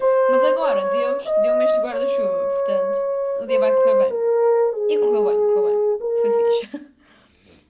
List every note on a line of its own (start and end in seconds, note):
0.00 0.59 C5
0.59 1.22 C#5
1.25 1.88 D#5
1.90 3.47 C#5
3.47 4.10 C5
4.10 4.72 A#4
4.72 5.99 G#4
6.00 6.63 A#4